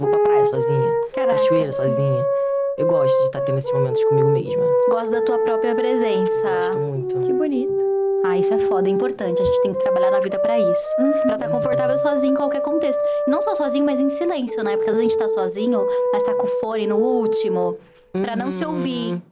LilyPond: \new Staff \with { instrumentName = "horn" } { \time 4/4 \tempo 4 = 108 gis'4 ais'4 c''4 cis''4~ | cis''4 c''4 cis''8 b'8 a'4 | b'4 a'2.~ | a'8 fis'4 g'2~ g'8~ |
g'8 b'4 c''4 d''4 dis''8~ | dis''8 d''2.~ d''8~ | d''2 a'2 | b'2 a'2 | }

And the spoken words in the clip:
vou pra praia sozinha. Caraca, cachoeira sim. sozinha. Eu gosto de estar tendo esses momentos comigo mesma. Gosto da tua própria presença. Gosto muito. Que bonito. Ah, isso é foda, é importante. A gente tem que trabalhar na vida pra isso. Uhum. Pra estar confortável sozinho em qualquer contexto. E não só sozinho, mas em silêncio, né? Porque às vezes a gente tá sozinho, mas tá com o fone no último. Pra não se ouvir,